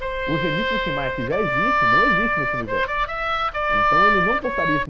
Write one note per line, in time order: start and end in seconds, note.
0.00 1.30 C5
1.30 2.63 D5
2.67 2.87 C5
2.87 3.07 D5
3.07 3.51 E5
3.53 4.41 D5
4.42 4.85 C#5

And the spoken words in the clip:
o remix do Tim Maia que já existe, não existe nesse universo. Então ele não postaria isso